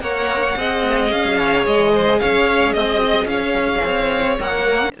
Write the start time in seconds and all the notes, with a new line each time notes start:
0.00 A#3 A#4 C#5 F#5
0.56 C4 G#4 D#5
1.10 C#4 F5
1.37 C#5
1.66 G#3 D#5
1.92 C5
2.19 C#4 C#5 F5
2.72 C4 D#5
3.25 C#4 C#5 F5
3.84 C4
4.39 A#3 A#4 F#5